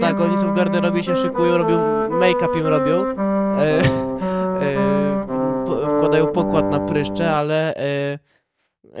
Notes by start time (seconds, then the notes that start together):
0.00 G3
1.05 C4
1.33 B3
1.59 A3
2.09 B3
2.62 C4
3.16 G3
3.67 C3
4.19 F#3
4.74 G3
5.26 C3
5.81 D3
6.32 G2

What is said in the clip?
Tak, oni są w garderobie, się szykują, robią make-up im robią. E, e, wkładają pokład na pryszcze, ale e, e,